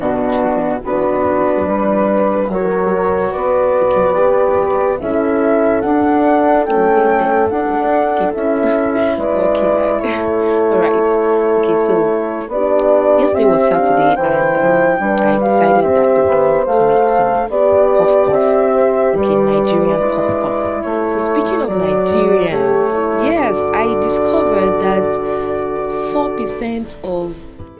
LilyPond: <<
  \new Staff \with { instrumentName = "flute" } { \time 4/4 \tempo 4 = 72 fis'4 b'2 cis''4 | d''2 e''4 fis''4 | g''4 fis''4 e''4 d''4 | cis''2. d''4 |
e''8 f''8 g''4. f''8 e''4 | f''4 d''4 e''4 d''4~ | d''4 cis''4 d''4 cis''4 | d''1 | }
  \new Staff \with { instrumentName = "horn" } { \time 4/4 d'4 fis'4 b'4 ais'4 | b'2 a'2~ | a'2. b'4 | a'2. g'4~ |
g'4 c''4 b'4 c''4~ | c''4 d''4. c''8 b'4~ | b'4 a'2.~ | a'1 | }
  \new Staff \with { instrumentName = "horn" } { \time 4/4 b4 d'2 fis'4~ | fis'4 g'4 e'4 d'4 | cis'4 d'4 e'2~ | e'2. d'4 |
c'8 d'8 e'4 d'8 g'4. | a'4 g'2. | e'2 fis'4 g'8 e'8 | fis'1 | }
  \new Staff \with { instrumentName = "bassoon" } { \time 4/4 b,4 b4 g4 fis4 | b2 cis'4 d'4 | a4 d'4 cis'4 gis4 | a2. b4 |
c'4 e8 f8 g4 c'8 b8 | a4 b4 c'4 g4 | gis4 a4 fis4 a4 | d1 | }
>>